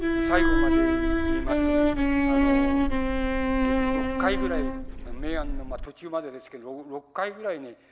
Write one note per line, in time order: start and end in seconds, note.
0.00 1.45 E4
1.48 1.96 D4
1.96 2.89 C#4
2.89 4.83 C4